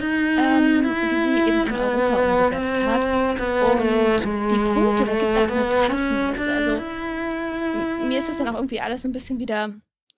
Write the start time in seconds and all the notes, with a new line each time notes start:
0.00 D#4
0.83 E4
1.69 B3
2.52 C4
3.38 B3
3.77 A3
4.24 G#3
5.06 A3
5.49 B3
5.91 C#4
6.37 D4
6.77 E4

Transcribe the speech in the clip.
ähm, die sie eben in Europa umgesetzt hat. Und die Punkte, da gibt's auch immer Tassen. Das ist also, mir ist es dann auch irgendwie alles so ein bisschen wieder,